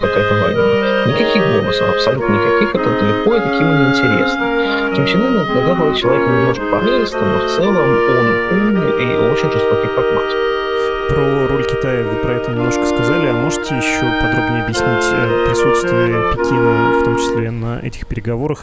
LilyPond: <<
  \new Staff \with { instrumentName = "oboe" } { \time 4/4 \tempo 4 = 110 dis''1 | cis''4 dis''4 f''2~ | f''4 dis''2 cis''4 | c''4 dis''4 d''2 |
dis''1~ | dis''2. f''4~ | f''4 g''2 f''4 | dis''8 d''8 c''8 d''8 ais'2 | }
  \new Staff \with { instrumentName = "clarinet" } { \time 4/4 c''4 ais'8 c''8 cis''4 c''4 | ais'4 gis'2. | ais'2 gis'8 fis'8 f'8 g'8 | gis'4 c''4 ais'2~ |
ais'1~ | ais'1~ | ais'2. c''4~ | c''8 ais'4 a'8 f'2 | }
  \new Staff \with { instrumentName = "clarinet" } { \time 4/4 gis'4 ais'4 gis'8 g'8 gis'4 | f'4 dis'4 cis'2~ | cis'2 c'4 cis'4 | dis'8 f'8 fis'4 f'4. gis'8 |
g'1~ | g'2. f'4~ | f'4 dis'2 f'4~ | f'2 cis'2 | }
  \new Staff \with { instrumentName = "bassoon" } { \time 4/4 gis4 g4 dis4 gis4 | ais4 c'4 cis'4. c'8 | ais8 gis8 fis4 gis4 ais4 | gis4 a4 ais4 ais,4 |
dis1~ | dis2 dis'4 d'4~ | d'4 dis'2 a4 | ais4 f4 ais2 | }
>>